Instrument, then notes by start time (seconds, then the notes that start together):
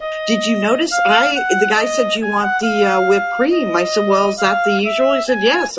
clarinet
0.00 D#5
0.90 F5
1.34 F#5
1.74 D#5
2.21 G#5
2.42 F#5
2.61 F5
3.49 D#5
4.37 F5
4.83 E5
5.27 G#5